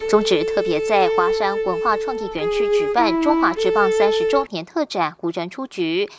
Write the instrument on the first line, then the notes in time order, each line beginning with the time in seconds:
violin
0.00 A4
2.38 G#4
2.98 E4
3.56 A4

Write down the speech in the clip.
中职特别在华山文化创意园区举办中华职棒三十周年特展，无人出局。